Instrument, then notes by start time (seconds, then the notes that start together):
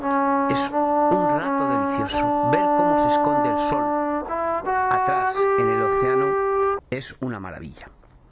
trombone
0.00 C#4
0.70 D4
1.41 C#4
2.10 D4
4.28 E4
4.65 F#4
5.35 G4